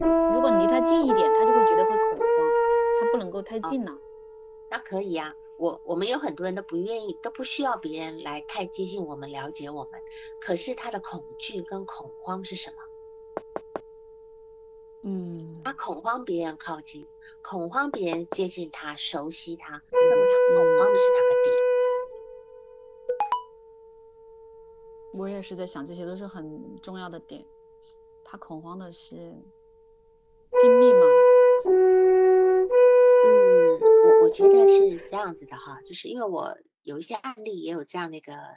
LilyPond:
\new Staff \with { instrumentName = "horn" } { \time 4/4 \tempo 4 = 55 e'4 a'4 ais'4 a'4~ | a'1~ | a'1~ | a'1~ |
a'2~ a'16 b'4.~ b'16~ | b'16 a'2.~ a'8.~ | a'1 | b'4 fis'4 b'4 a'8 g'8 | }